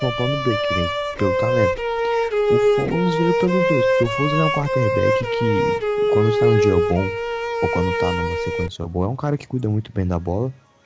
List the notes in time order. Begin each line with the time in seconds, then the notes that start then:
0.00 D5
1.17 C5
1.76 A#4
2.30 G#4
2.90 A#4
3.47 C5
4.04 C#5
4.65 C5
5.22 A#4
5.80 G#4
6.94 A#4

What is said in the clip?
são plano Blake, que vem pelo talento. O Foles veio pelos dois, porque o Foles é um quarterback que, quando está um dia bom, ou quando está numa sequência boa, é um cara que cuida muito bem da bola.